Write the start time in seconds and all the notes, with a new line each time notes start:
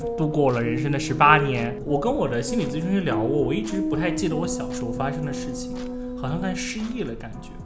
0.00 A#3
0.62 D#3
1.22 G#3
1.86 C#4
2.47 B3
3.08 E4
3.69 D#4
4.30 B3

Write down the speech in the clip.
度过了人生的十八年。我跟我的心理咨询师聊过，我一直不太记得我小时候发生的事情，好像快失忆了感觉。